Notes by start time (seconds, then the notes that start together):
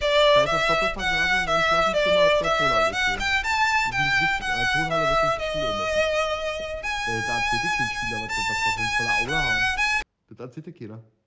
0.01 D5
0.45 E5
0.98 F#5
1.46 E5
1.93 D5
2.43 E5
2.92 F#5
3.19 G5
3.43 A5
3.91 G5
4.41 F#5
4.89 E5
5.38 D#5
6.82 G#5
8.28 A5
8.77 G#5
9.28 F#5
9.77 G#5